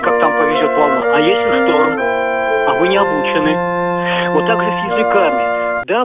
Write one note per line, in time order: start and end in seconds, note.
0.00 1.45 A#3
0.00 0.99 F4
0.00 0.51 A#4
0.00 0.52 D5
0.51 0.99 C5
0.51 1.02 E5
0.99 1.97 A#4
0.99 1.96 D5
0.99 1.97 F5
1.50 1.98 C4
1.97 2.46 A#3
1.97 2.94 E4
1.97 4.87 C5
1.97 2.94 G5
2.46 2.93 A3
2.93 3.41 G3
2.93 5.83 F4
2.93 4.87 A5
3.42 4.85 F3
4.85 5.82 A#3
4.85 5.83 D5
4.85 5.83 F5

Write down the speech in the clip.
как там повезет волна. А если шторм, а вы не обучены. Вот так же с языками. Да,